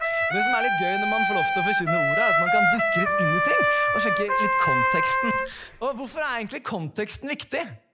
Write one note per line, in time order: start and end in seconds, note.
0.00 0.30 E5
0.30 0.60 F#5
0.60 1.83 G5
1.86 2.45 E5
2.45 2.76 F5
2.78 3.05 E5
3.05 4.27 D5
4.28 5.51 C5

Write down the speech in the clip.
Og det som er litt gøy når man får lov til å forkynne ordet, er at man kan dukke litt inn i ting og tenke litt konteksten. Og Hvorfor er egentlig konteksten viktig?